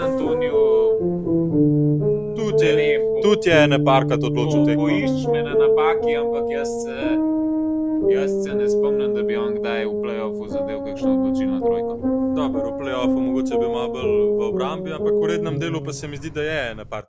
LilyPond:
\new Staff \with { instrumentName = "tuba" } { \time 4/4 \tempo 4 = 120 c'8 b8 a4 f8 e8 d4 | gis4 a2 d4~ | d4 d'4 c'8 ais8 a4 | ais2 dis'2 |
g4 gis2.~ | gis4 cis'4 c'4~ c'16 ais8. | c'4 cis'4 c'4 ais4 | gis4 fis4 gis4 cis4 | }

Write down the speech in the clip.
Antoniju. Tudi je, tud je ena parka odločil po, poišč me na napaki, ampak jaz jaz se ne spomnim, da bi on kdaj v playoffu zadev kakšno odločilno trojko. Dobro, v playoffu mogoče bi bil malo bolj v obrambi, ampak v rednem delu pa se mi zdi, da je ena par